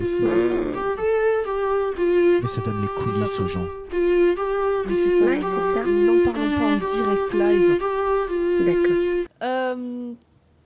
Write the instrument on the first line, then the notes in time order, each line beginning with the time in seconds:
viola
0.00 F4
0.73 G4
0.97 A4
1.44 G4
1.97 F4
2.41 G4
3.92 F4
4.36 G4
4.88 F4
5.41 G4
5.83 F4
6.35 D4
6.80 G4
7.31 F4
7.80 G4
8.28 F4